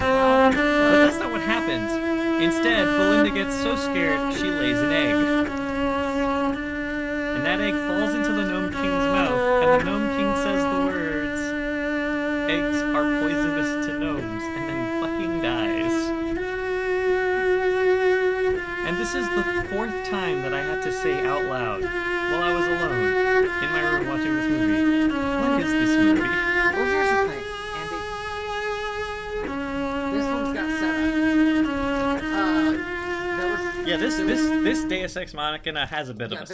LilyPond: \new Staff \with { instrumentName = "cello" } { \time 4/4 \tempo 4 = 55 c'8 d'8 e'4. d'8 cis'4 | d'4 cis'4 d'2 | cis'8 b8 cis'4 d'2~ | d'4 e'2 fis'4~ |
fis'4 f'4 fis'2 | f'4 fis'8 f'8 dis'4 cis'8 dis'8 | f'8 g'8 gis'2 cis'4 | dis'4 cis'8 dis'8 f'4 dis'4 | }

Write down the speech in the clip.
Well, close. But that's not what happens. Instead, Billina gets so scared she lays an egg, yes. and that egg falls into the Gnome King's mouth, and the Gnome King says the words, "Eggs are poisonous to gnomes," and then fucking dies. And this is the fourth time that I had to say out loud while I was alone in my room watching this movie. What is this movie? Well, here's the thing, Andy. This one's got set up. Uh, there was Yeah, this this this Deus Ex Machina has a bit yeah, of a